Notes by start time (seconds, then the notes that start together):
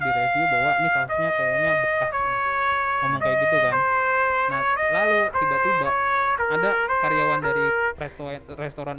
0.00 F5
1.08 D#5
2.12 C#5
3.20 D#5
3.71 C5
4.50 C#5
4.76 D#5
5.33 C5
5.84 C#5
6.38 A#4
6.88 C5
7.42 A#4